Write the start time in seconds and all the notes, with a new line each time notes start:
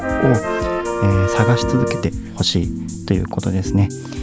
0.00 C4 D#4 G4 D#5
0.23 A#3
0.41 A3 F4 C5
0.61 F3 A4
0.82 A#3 A#4 D5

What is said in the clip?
を、えー、探し続けてほしいということですね。